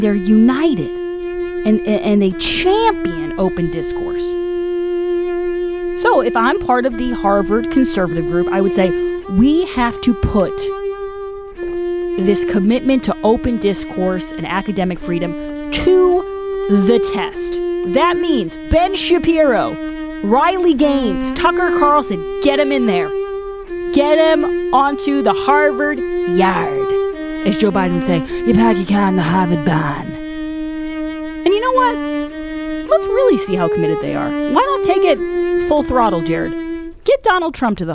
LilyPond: \new Staff \with { instrumentName = "viola" } { \time 4/4 \tempo 4 = 52 f'2 e'4 f'4~ | f'2 e'4 f'4 | g'2 f'4 dis'4~ | dis'4 d'4 g'4 f'4 |
dis'2 c'8 f'8 g'4~ | g'8 f'4 g'4 f'8 g'8 dis'8 | c'8 f'8 d'4 dis'4. d'8 | dis'8 g'8 gis'8 d'8 g'8 f'8 e'4 | }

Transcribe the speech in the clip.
they're united and and they champion open discourse. So if I'm part of the Harvard conservative group, I would say we have to put this commitment to open discourse and academic freedom to the test. That means Ben Shapiro, Riley Gaines, Tucker Carlson, get them in there. Get them onto the Harvard yard. As Joe Biden would say, you pack your car in the Harvard barn. And you know what? Let's really see how committed they are. Why not take it full throttle, Jared. Get Donald Trump to the